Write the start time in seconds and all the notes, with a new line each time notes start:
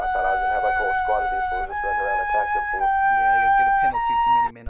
0.00 F#5
1.68 G#5
2.79 G5
3.92 A#5